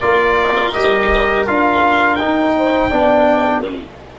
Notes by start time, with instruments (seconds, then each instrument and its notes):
0.00 tuba A#3, trombone F4, horn A#4, trumpet D5
0.72 tuba G3, trombone G4, trumpet D#5
1.47 tuba D4, trombone F4, trumpet F5
2.15 tuba D#4, trombone D#4, trumpet G5
2.57 horn C5
2.90 tuba B3, trombone D4, horn D5